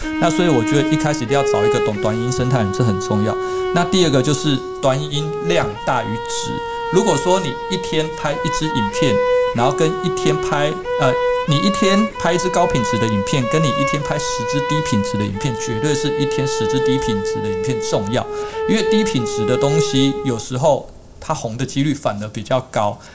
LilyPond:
\new Staff \with { instrumentName = "violin" } { \time 4/4 \tempo 4 = 94 dis'2 gis'4 fis'4~ | fis'1 | gis'4 ais'2.~ | ais'4 b'8 ais'8 b'4 fis'4~ |
fis'4 b'4 cis''4 b'4~ | b'4 cis''4 b'2 | a'1~ | a'8 gis'8 a'4 gis'2 | }